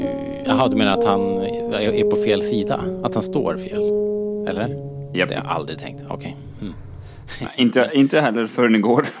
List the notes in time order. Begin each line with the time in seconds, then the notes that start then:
0.00 C#4
0.44 C4
0.94 A#3
1.87 G#3
2.79 F#3
3.70 G#3
4.62 C#3